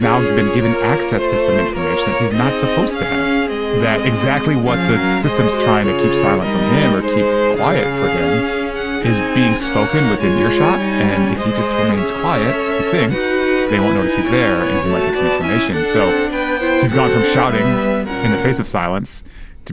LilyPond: <<
  \new Staff \with { instrumentName = "violin" } { \time 4/4 \tempo 4 = 103 cis''2 c''4 cis''4 | dis''4 f''4 dis''2 | f''4 dis''4 cis''4 dis''4 | c''4 f''2 fis''8 gis''8~ |
gis''8 fis''4 gis''2 dis''8~ | dis''8 e''2 fis''4 gis''8~ | gis''4. a''4 gis''8 fis''4 | g''4 fis''4 e''4 fis''4 | }
  \new Staff \with { instrumentName = "violin" } { \time 4/4 gis'4 ais'4 c''4 ais'4 | gis'1~ | gis'8 ais'8 c''4 gis'4 ais'4 | gis'1~ |
gis'8 cis''2. c''8~ | c''8 cis''2 b'4.~ | b'8 cis''4. d''8 e''8 a'4 | b'8 c''8 a'4 b'4 ais'4 | }
  \new Staff \with { instrumentName = "viola" } { \time 4/4 f'1 | dis'4 cis'4 c'2 | cis'4 gis'8 fis'8 f'4 dis'4~ | dis'4 cis'2~ cis'8 dis'8~ |
dis'8 cis'8 dis'8 f'4 dis'8 cis'8 gis'8~ | gis'4. a'4 fis'4 e'8~ | e'4. fis'4 e'8 d'4~ | d'8 e'8 fis'8 d'8 b4 cis'4 | }
  \new Staff \with { instrumentName = "cello" } { \time 4/4 cis'4 ais4 a4 ais4 | c'4 cis'4 gis2 | f8 fis8 gis4 cis4 g4 | gis4 cis4 cis'4. c'8~ |
c'8 ais4 gis4 g4 gis8~ | gis8 cis'2 dis'4 e'8 | dis'8 cis'8 b8 a8 b8 cis'8 d'8 c'8 | b4 c'4 g4 ais,4 | }
>>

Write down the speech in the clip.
now been given access to some information that he's not supposed to have. That exactly what the system's trying to keep silent from him or keep quiet for him is being spoken within earshot. And if he just remains quiet, he thinks they won't notice he's there and he might get some information. So he's gone from shouting in the face of silence to